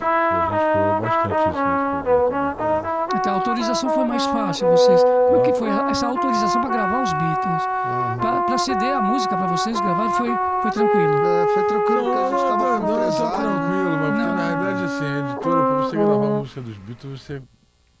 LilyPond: \new Staff \with { instrumentName = "trombone" } { \time 4/4 \tempo 4 = 117 e'4 dis'4 e'8 dis'8 cis'4 | b8 cis'8 dis'8 e'8 fis'4 e'8 dis'8 | cis'4 b2 cis'4 | f'4 fis'2. |
f'4 fis'2 f'4 | fis'4 gis'2~ gis'8 fis'8 | f'4 dis'4 cis'2~ | cis'2 c'4 gis4 | }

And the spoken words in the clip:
E a gente explorou bastante isso nesse projeto do Black Beatles. Então a autorização foi mais fácil, vocês. Como é Ah. que foi essa autorização para gravar os Beatles? Aham. Para ceder a música para vocês gravar foi, foi tranquilo. É, foi tranquilo Não, que a gente não, tava não, com não, não é tão né? tranquilo, mas porque Não, na não. realidade, assim, a editora, para você gravar uma música dos Beatles, você